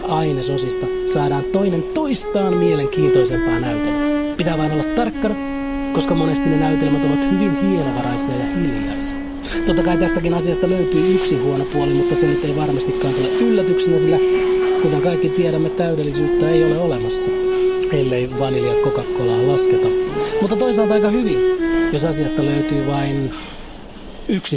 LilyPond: \new Staff \with { instrumentName = "viola" } { \time 4/4 \tempo 4 = 82 fis'2. gis'4 | fis'8 e'8 d'4 dis'4 cis'4~ | cis'1~ | cis'4 e'4 fis'2 |
f'4 fis'2.~ | fis'2 f'4 fis'4~ | fis'4 gis'4 fis'4. gis'16 a'16 | gis'4 fis'8 e'8 dis'2 | }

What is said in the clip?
ainesosista saadaan toinen toistaan mielenkiintoisempaa näytelmää. Pitää vain olla tarkkana, koska monesti ne näytelmät ovat hyvin hienovaraisia ja hiljaisia. Totta kai tästäkin asiasta löytyy yksi huono puoli, mutta se nyt ei varmastikaan tule yllätyksenä, sillä kuten kaikki tiedämme, täydellisyyttä ei ole olemassa, ellei vanilja Coca-Colaa lasketa. Mutta toisaalta aika hyvin, jos asiasta löytyy vain yksi